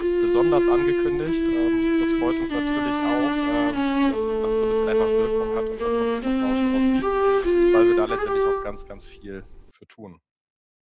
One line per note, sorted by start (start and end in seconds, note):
0.00 1.24 F4
1.27 2.50 E4
2.50 3.74 D4
3.74 4.12 C#4
4.12 5.77 A3
5.79 6.21 A#3
6.22 7.01 C4
7.01 7.43 G4
7.44 8.06 F4
8.09 8.18 G4
8.18 8.26 G#4
8.26 8.67 G4